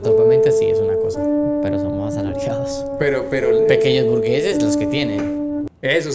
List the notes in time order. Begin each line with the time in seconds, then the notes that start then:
0.01 A3
1.14 D4
2.27 C#4
3.39 A3
4.51 D4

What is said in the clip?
torpemente, sí, es una cosa, pero somos asalariados. Pero, pero eh, Pequeños burgueses, los que tienen esos